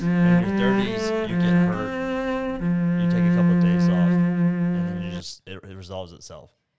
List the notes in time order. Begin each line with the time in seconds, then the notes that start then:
0.00 F3
0.43 G3
0.85 A3
1.30 F3
1.73 C4
2.60 F3